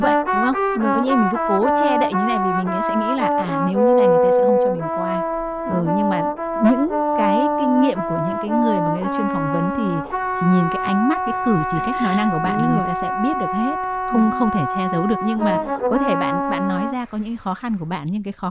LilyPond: \new Staff \with { instrumentName = "trombone" } { \time 4/4 \tempo 4 = 113 d'8 fis'8 g'8 cis'8 fis'8 e'8 d'4 | fis'4 e'4 d'8 cis'8 b4~ | b4 e'2 d'4 | e'4 d'2 e'4 |
d'4 cis'2 fis'4~ | fis'1~ | fis'1~ | fis'4 dis'8 cis'16 b16 cis'2 | }